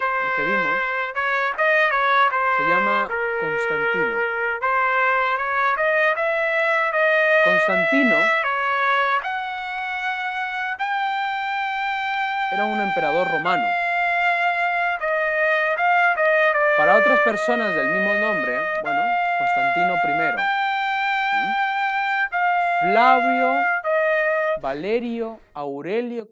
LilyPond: \new Staff \with { instrumentName = "trumpet" } { \time 4/4 \tempo 4 = 78 c''4. cis''8 dis''8 cis''8 c''4 | ais'2 c''4 cis''8 dis''8 | e''4 dis''4 e''4 cis''4 | fis''2 g''2~ |
g''4. f''2 dis''8~ | dis''8 f''8 dis''8 d''4 dis''4.~ | dis''8 f''2 g''4.~ | g''4 f''2 dis''4 | }